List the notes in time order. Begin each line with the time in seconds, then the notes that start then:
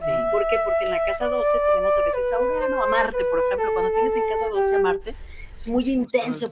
0.00 E5
1.19 D5
2.13 B4
2.60 C5
3.12 B4
3.57 A4
4.53 G4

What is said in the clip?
Sí. ¿Por qué? Porque en la casa 12 tenemos a veces a Urano, a Marte, por ejemplo. Cuando tienes en casa 12 a Marte, es muy intenso